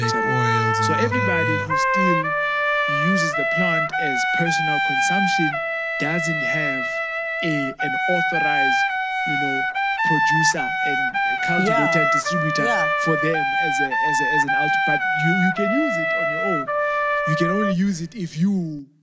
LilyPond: \new Staff \with { instrumentName = "trumpet" } { \time 4/4 \tempo 4 = 108 a'2 b'4 c''4 | d''2 e''4 fis''4 | g''2 e''2~ | e''2 fis''4 g''4 |
fis''4. g''8 a''4 fis''4 | g''8 fis''8 e''4 d''2 | g''4 a''4 g''4 fis''4 | e''2 d''2 | }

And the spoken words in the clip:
And make manufacturing. oils and so whatever, everybody yeah. who still uses the plant as personal consumption doesn't have a an authorized, you know, producer and cultivator Yeah. and distributor Yeah. for them as a as a as an alt. But you you can use it on your own. You can only use it if you